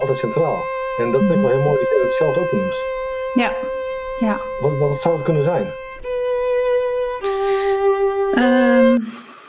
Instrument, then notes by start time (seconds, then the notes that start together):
violin
0.00 C5
6.03 B4
7.21 G4
8.39 C5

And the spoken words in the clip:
altijd centraal. En dat vind mm-hmm. ik wel heel mooi dat jij dat zelf ook benoemt. Ja, ja. Wat, wat zou het kunnen zijn? Um